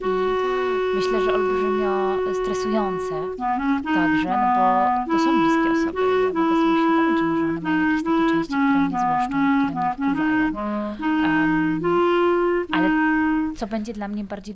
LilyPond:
\new Staff \with { instrumentName = "clarinet" } { \time 4/4 \tempo 4 = 142 fis'1~ | fis'1 | b8 cis'8 dis'4 b2 | e'2 fis'4 e'4~ |
e'2 dis'4 e'4 | cis'4 b4 cis'4 b8 cis'8 | dis'4 gis4 dis'2 | f'2 dis'2 | }